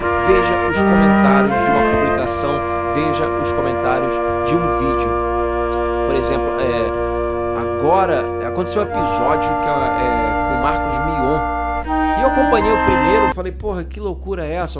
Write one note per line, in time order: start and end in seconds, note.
0.00 0.73 A#3
0.00 0.71 F4
0.00 1.50 A#4
0.00 0.72 D5
0.73 1.48 G3
0.73 1.48 G4
0.73 1.47 D#5
1.47 2.22 A3
1.47 8.89 F4
1.47 2.23 C5
1.47 1.83 F5
1.83 2.20 D#5
2.23 11.84 A#3
2.23 12.59 A#4
2.23 8.89 D5
8.89 11.84 D4
8.89 11.85 F5
11.84 13.32 D#4
11.84 12.21 D#4
11.84 12.59 G5
12.22 12.59 D4
12.59 13.32 C4
12.59 13.32 C5
12.59 13.32 A5